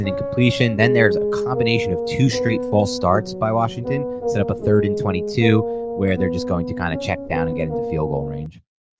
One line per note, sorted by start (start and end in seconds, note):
0.02 0.77 C#4
0.77 1.53 G#3
1.53 2.30 A#3
2.31 3.08 B3
3.09 3.84 F#3
3.84 4.21 B3
4.21 4.59 A#3
4.60 5.37 G#3
5.40 6.15 A#3
6.15 6.91 B3
6.91 7.30 C#4
7.33 7.69 B3
7.69 8.46 A#3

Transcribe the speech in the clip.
an incompletion. Then there's a combination of two straight false starts by Washington, set up a third and 22, where they're just going to kind of check down and get into field goal range.